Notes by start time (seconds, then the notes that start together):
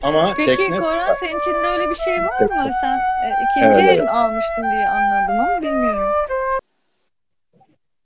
0.01 C#5
1.30 D5
1.98 E5
2.30 F#5
2.49 G5
2.66 F#5
3.29 G5
3.97 E5
4.62 G5
5.27 F5
5.61 D#5
5.93 D5
6.28 C5